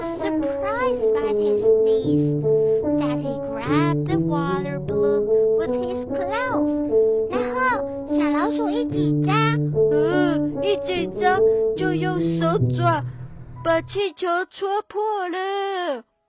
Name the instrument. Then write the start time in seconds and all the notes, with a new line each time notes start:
tuba
0.00 E4
0.19 D#4
0.39 C#4
0.79 B3
0.99 A3
1.20 G#3
1.61 A3
2.03 D3
2.42 A3
2.83 D4
3.22 C#4
3.66 D3
4.08 E3
4.46 F#3
4.87 G#3
5.26 A3
5.66 B3
6.09 C#4
6.51 D4
6.89 A3
7.32 B3
7.70 C#4
8.08 D4
8.90 D3
9.74 A3
10.10 D4
10.54 C#4
10.95 F#3
11.15 G#3
11.35 A3
11.76 D#3
12.14 E3
12.59 B2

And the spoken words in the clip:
surprised by his sneeze that he grabbed the water balloon with his claws。然后小老鼠一紧张。嗯，一紧张就用手爪把气球戳破了。